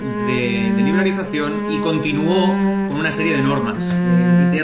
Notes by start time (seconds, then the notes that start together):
0.00 G#3
0.41 G3
1.24 G#3
2.07 G3
2.90 G#3
3.77 F3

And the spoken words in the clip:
de, liberalización y continuó con una serie de normas. Eh, de